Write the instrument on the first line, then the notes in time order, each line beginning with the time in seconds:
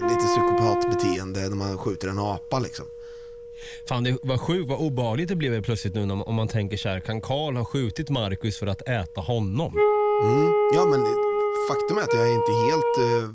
saxophone
0.00 F4
1.17 A#4
9.72 G#4
12.05 A#4